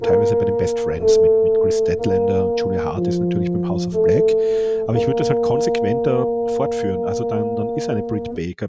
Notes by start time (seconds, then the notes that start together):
0.01 A#3
1.00 A3
1.98 A#3
2.96 F3
3.92 A3
4.92 A#3